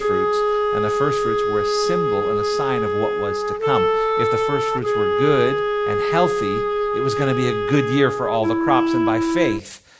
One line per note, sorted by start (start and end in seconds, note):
0.00 3.60 G#4
3.60 4.80 A4
4.82 8.39 G#4
8.39 9.59 E4